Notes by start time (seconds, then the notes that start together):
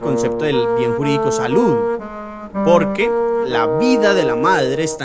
0.00 A#2
0.51 A#3
1.00 A3
1.49 A#3
1.98 G#3
2.53 G3
2.99 A#3
3.47 D#3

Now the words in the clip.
concepto del bien jurídico salud, porque la vida de la madre está